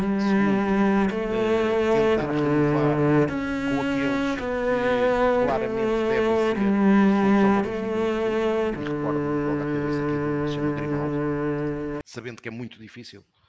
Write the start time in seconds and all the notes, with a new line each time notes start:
0.00 G3
1.10 A3
2.20 D3
3.28 C#4
4.39 B3
5.51 A3
6.56 G3
7.64 A3
8.75 D3